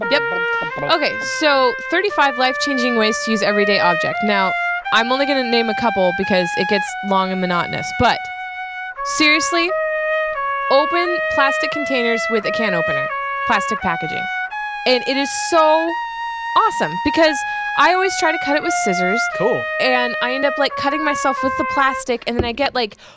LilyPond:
\new Staff \with { instrumentName = "trumpet" } { \time 4/4 \tempo 4 = 87 ais'4 c''2 d''4~ | d''4 dis''4 f''4 g''4~ | g''4 gis''4 fis''2~ | fis''4 cis''4 dis''4 cis''4 |
dis''4 e''4 dis''4 cis''4 | fis''4 gis''2 ais''4~ | ais''4 gis''4 fis''4 f''4 | dis''2 cis''4 c''4 | }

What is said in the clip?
Yep. Okay, so 35 life-changing ways to use everyday object. Now, I'm only going to name a couple because it gets long and monotonous, but seriously, open plastic containers with a can opener, plastic packaging. And it is so awesome because I always try to cut it with scissors Cool. and I end up like cutting myself with the plastic, and then I get like